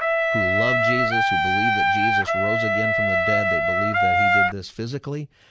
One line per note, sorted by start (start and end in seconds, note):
0.00 1.10 E5
1.10 2.23 G5
2.26 3.93 E5
3.93 4.50 F5